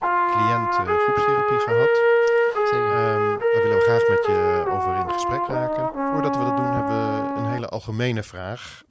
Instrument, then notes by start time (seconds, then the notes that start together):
trombone
0.02 F4
0.86 G#4
1.68 A#4
2.54 G#4
3.40 A#4
4.23 G#4
4.65 F#4
5.07 F4
5.51 D#4
5.93 C#4